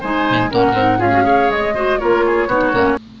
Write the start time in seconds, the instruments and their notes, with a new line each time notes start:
0.00 bassoon G#3, clarinet D#4, oboe C5, flute G#5
0.49 bassoon A#3, clarinet C#4, oboe A#4, flute F#5
0.73 bassoon C4, clarinet D#4
0.98 bassoon C#4, clarinet F4, oboe G#4, flute F5
1.11 clarinet F#4
1.23 clarinet G#4, oboe C#5
1.50 bassoon G#3, flute D#5
1.74 clarinet F#4, oboe C5
1.98 bassoon A#3, clarinet F4, oboe A#4, flute C#5
2.25 oboe G#4
2.46 bassoon B3, clarinet D#4, oboe F#4
2.73 bassoon A#3, clarinet C#4